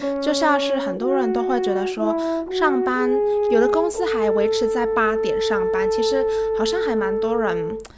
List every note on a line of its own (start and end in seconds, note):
0.00 0.98 C#4
1.00 1.97 F#4
1.97 2.46 E4
2.46 2.95 F#4
2.95 3.93 G#4
3.94 7.87 A4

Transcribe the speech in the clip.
就像是很多人都会觉得说，上班有的公司还维持在八点上班，其实好像还蛮多人